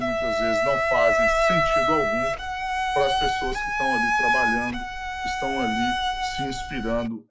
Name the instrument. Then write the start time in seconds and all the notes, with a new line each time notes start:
violin
0.00 E5
2.38 F#5
3.54 G#5
4.73 F#5